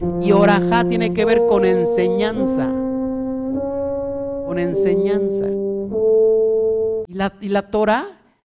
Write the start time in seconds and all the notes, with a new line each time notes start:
0.00 F3
1.17 A#3
2.35 C4
3.53 C#4
4.71 G3
5.91 A3